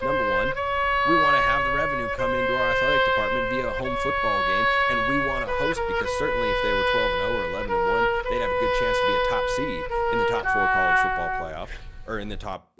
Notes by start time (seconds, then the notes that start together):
0.00 C5
0.55 C#5
2.18 C5
3.83 C#5
5.47 B4
5.76 A#4
6.04 B4
7.68 A#4
8.24 B4
9.89 A#4
10.43 F#4